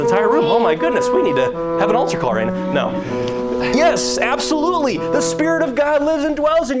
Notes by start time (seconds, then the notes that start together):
0.00 A#3
0.76 B3
1.52 E3
2.29 F#3
3.06 B2
4.93 E3